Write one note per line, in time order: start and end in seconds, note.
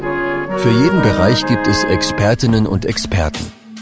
0.00 0.47 C#3
0.00 0.46 F4
0.00 0.47 G#4
0.00 0.93 C#5
0.47 0.94 F#3
0.47 0.93 F#4
0.47 1.40 A#4
0.93 1.38 G3
0.93 2.31 D#4
0.93 1.39 D#5
1.38 2.31 G#3
1.38 2.32 G#4
1.38 2.33 C5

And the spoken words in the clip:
Für jeden Bereich gibt es Expertinnen und Experten.